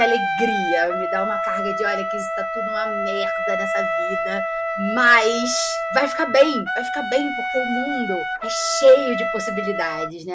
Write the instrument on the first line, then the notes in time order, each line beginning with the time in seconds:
trumpet
0.00 G5
0.89 E5
6.66 F#5
8.40 E5